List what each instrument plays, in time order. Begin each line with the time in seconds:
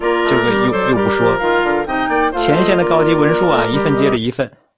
0.00 bassoon A#3, clarinet F4, oboe A#4, flute D5
0.23 bassoon A3
0.46 bassoon G3, clarinet G4
0.69 bassoon F#3, clarinet A4, oboe C5
0.93 bassoon G3, clarinet G4, oboe A#4
1.19 bassoon F3
1.38 bassoon D#3, clarinet F4, flute F5
1.63 bassoon D3
1.85 bassoon C3, clarinet D#4, oboe D#5, flute G5
2.08 bassoon A#3, oboe D5
2.31 bassoon A3, clarinet F4, oboe C5, flute F5
2.55 flute D#5
2.78 bassoon A#3, oboe A#4, flute D5
3.48 bassoon A3
3.70 bassoon G3, clarinet G4
3.94 flute D#5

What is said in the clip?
这个又又不说，前线的高级文书啊，一份接着一份，